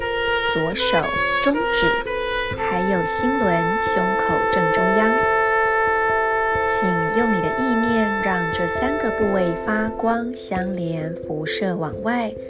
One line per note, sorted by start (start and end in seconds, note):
0.00 0.74 A#4
0.78 1.02 B4
1.02 1.53 C#5
1.53 2.04 A#4
2.05 2.56 B4
2.57 10.15 A4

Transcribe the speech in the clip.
左手中指，还有心轮胸口正中央。请用你的意念让这三个部位发光相连，辐射往外，